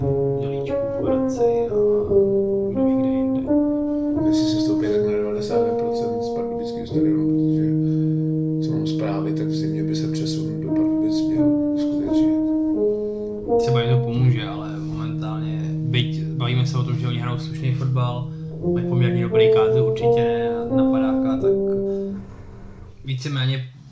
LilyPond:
\new Staff \with { instrumentName = "tuba" } { \time 4/4 \tempo 4 = 87 cis4 cis'8 c'8 ais8 gis8 g4 | c'4 d'4 dis'4 gis4 | ais2 dis2~ | dis2.~ dis8 dis'8~ |
dis'8 d'4 dis'4 gis4 ais8~ | ais8 dis2.~ dis8~ | dis2. f4 | a4 ais4 c'4 g4 | }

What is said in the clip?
v Dělíčku, v Hradci a nebo kdo ví kde jinde. Jestli se stoupí tak na 90% z pardubického stadionu, protože co mám zprávy, tak v zimě by se přesun do Pardubic měl uskutečnit. Třeba jim to pomůže, ale momentálně, byť bavíme se o tom, že oni hrajou slušný fotbal, mají poměrně dobrý kádr, určitě ne napadáka, tak víceméně